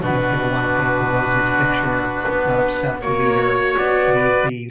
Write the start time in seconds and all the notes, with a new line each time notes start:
0.00 B2 D4 F#4 B4
2.28 B3
3.00 A#3 F#4 C#5
3.77 B3 D5
4.14 B4